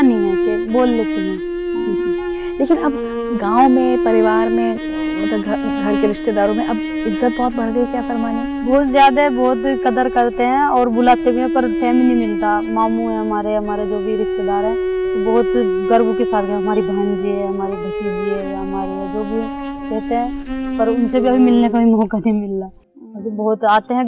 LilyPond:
\new Staff \with { instrumentName = "viola" } { \time 4/4 \tempo 4 = 88 f'4 dis'4 f'2 | ais4 f'2 dis'4 | cis'4 dis'2 cis'4~ | cis'4 fis'2. |
e'1 | fis'1~ | fis'2 gis'4 cis'4~ | cis'2 c'4 gis4 | }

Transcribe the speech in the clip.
नहीं है कि बोल लेती हूँ। लेकिन अब गाँव में परिवार में मतलब घर, घर के रिश्तेदारों में अब इज़्ज़त बहुत बढ़ गई क्या फरमानी? बहुत ज़्यादा बहुत कदर करते हैं और बुलाते भी हैं पर टाइम नहीं मिलता। मामू है हमारे हमारे जो भी रिश्तेदार हैं तो बहुत गर्व के साथ गए हमारी भांजी है हमारी भतीजी है या हमारी है जो भी कहते हैं। पर उनसे भी अभी मिलने का भी मौका नहीं मिल रहा। अभी बहुत आते हैं